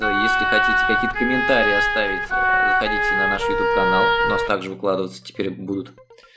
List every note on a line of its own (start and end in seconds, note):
0.00 1.13 F#4
1.14 2.27 G#4
2.30 2.84 F#4
2.84 3.39 G#4
3.39 4.50 A#4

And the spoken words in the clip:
Если хотите какие-то комментарии оставить, заходите на наш YouTube канал. У нас также выкладываться теперь будут